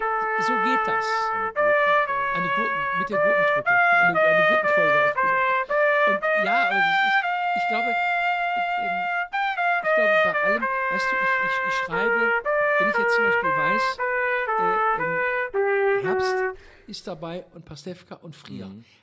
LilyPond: \new Staff \with { instrumentName = "trumpet" } { \time 4/4 \tempo 4 = 116 a'2. d''4 | cis''2 d''4 f''4 | dis''4 d''4 c''4 d''4 | dis''8 f''8 g''4 f''2~ |
f''2 g''8 f''8 dis''4 | d''8 c''2~ c''8 ais'4 | d''4 ais'4 c''4 b'4 | a'4 b'4 g'4 fis'4 | }